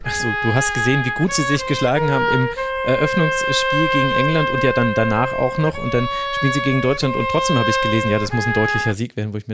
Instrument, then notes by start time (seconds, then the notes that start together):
oboe
0.04 G#4
1.27 C#5
1.58 C5
1.94 A#4
2.56 C5
5.73 C#5
7.01 C5
8.30 G#4